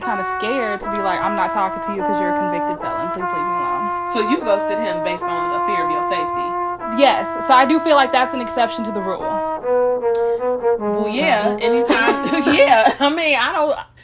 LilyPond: \new Staff \with { instrumentName = "trombone" } { \time 4/4 \tempo 4 = 150 fis'2 e'2~ | e'4 d'2 e'4 | f'2. dis'4~ | dis'4 f'2.~ |
f'4 e'2.~ | e'2. dis'4 | b4 ais4 b8 ais8 gis4 | fis8 gis8 ais8. b16 cis'2 | }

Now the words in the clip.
kind of scared to be like, I'm not talking to you because you're a convicted felon. Please leave me alone. So you ghosted him based on a fear of your safety. Yes, so I do feel like that's an exception to the rule. Well, yeah. Anytime. yeah. I mean, I don't.